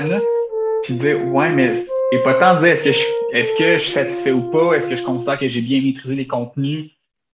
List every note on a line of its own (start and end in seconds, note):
0.00 0.49 A#4
0.49 0.87 A4
0.89 1.87 F4
1.87 2.62 C5
2.63 3.35 A#4
3.35 3.85 A4
3.87 5.37 F4